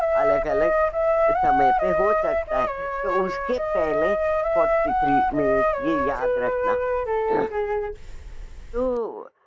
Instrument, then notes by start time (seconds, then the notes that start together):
flute
0.00 E5
0.47 D#5
0.92 E5
1.34 F#5
1.78 D#5
2.21 E5
2.47 D#5
2.66 C#5
3.55 D#5
4.43 E5
4.87 F#5
5.33 D#5
5.73 C#5
6.19 B4
7.05 A4
7.50 G#4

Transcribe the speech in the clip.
अलग अलग समय पे हो सकता है। तो उसके पहले फोर्टी थ्री मिनट्स ये याद रखना। तो